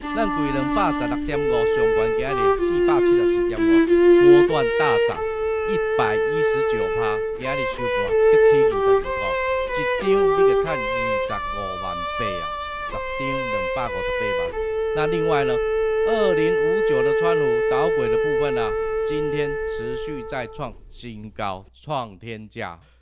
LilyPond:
\new Staff \with { instrumentName = "viola" } { \time 4/4 \tempo 4 = 93 d'2 a'4. g'8 | f'4. e'8 f'4 ais'4 | a'2.~ a'8 c''8 | b'8 a'4 g'8 c''4 b'8 g'8~ |
g'8 c''4 d''2~ d''8 | c''4. b'4 a'4.~ | a'1~ | a'1 | }